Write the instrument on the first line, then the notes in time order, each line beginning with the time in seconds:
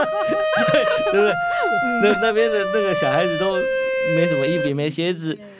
clarinet
0.00 D#5
1.14 F5
2.36 D5
3.52 C5